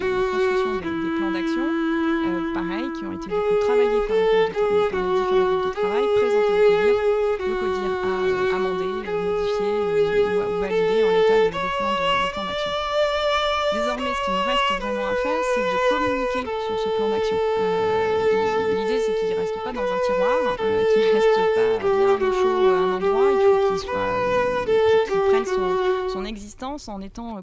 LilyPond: \new Staff \with { instrumentName = "violin" } { \time 4/4 \tempo 4 = 73 fis'4 e'2. | gis'4 a'8 gis'8 fis'4 gis'4~ | gis'4 fis'2 gis'4~ | gis'4 a'4 cis''4 d''4~ |
d''4 cis''4 b'2 | a'1 | b'4 a'4. g'8 fis'4 | g'4 b'4 a'8 g'8 fis'4 | }